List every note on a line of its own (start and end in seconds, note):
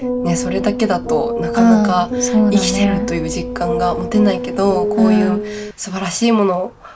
0.00 1.03 B3
1.05 2.09 A#3
2.09 3.63 B3
3.63 4.12 A#3
4.12 4.64 B3
4.68 5.71 G#3